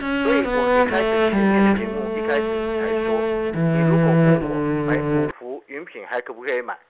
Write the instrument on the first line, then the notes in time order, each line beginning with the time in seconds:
cello
0.00 C#4
0.44 B3
0.89 A3
1.32 G3
1.76 A3
3.54 E3
4.40 D3